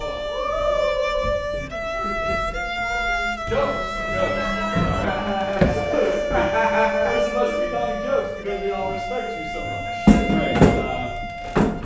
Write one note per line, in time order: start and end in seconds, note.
0.00 1.69 D5
1.69 2.54 E5
2.54 3.37 F5
3.37 5.06 E5
5.07 8.45 D5
8.46 11.83 F5